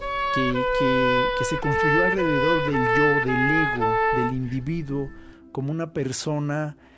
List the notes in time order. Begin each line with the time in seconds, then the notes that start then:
0.00 C#5
0.53 B4
1.62 A4
2.17 B4
2.72 A4
3.27 G#4
3.79 A4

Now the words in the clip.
que, que, se construyó alrededor del yo, del ego, del individuo, como una persona